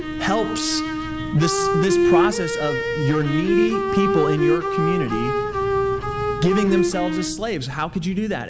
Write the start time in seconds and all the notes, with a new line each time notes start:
0.00 D#4
1.40 G4
1.87 F4
2.31 A#4
3.24 D#4
3.46 F4
3.69 G4
4.37 F4
4.60 G4
5.09 G#4
5.53 G4
6.01 G#4
6.50 G4
6.68 F4
6.93 D#4